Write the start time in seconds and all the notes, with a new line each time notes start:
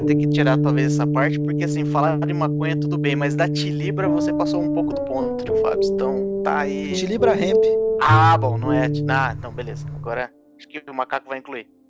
0.00 D3
4.02 D4
4.89 C#4
5.18 B3
5.47 A3
5.74 G3
6.89 F#3
7.19 G3
7.47 A3
8.07 A2
8.62 D3